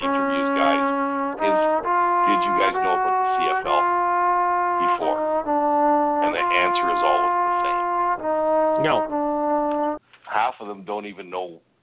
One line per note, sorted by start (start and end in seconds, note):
0.01 1.37 C#4
1.38 1.83 D#4
1.84 2.73 F4
2.73 3.64 F#4
3.64 5.00 F4
5.00 5.45 D#4
5.45 6.36 D4
6.36 8.18 F4
8.19 9.09 D#4
9.09 9.98 D4